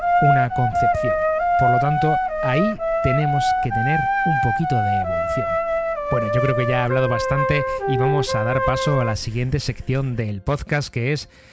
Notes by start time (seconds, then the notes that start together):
0.00 F5
0.48 F#5
0.71 F5
0.93 D#5
1.39 F5
1.82 F#5
2.28 D#5
2.78 E5
3.20 F#5
3.69 G5
4.61 F#5
5.03 E5
5.95 D5
6.88 C5
7.79 G4
8.26 C5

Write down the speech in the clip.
una concepción. Por lo tanto, ahí tenemos que tener un poquito de evolución. Bueno, yo creo que ya he hablado bastante y vamos a dar paso a la siguiente sección del podcast que es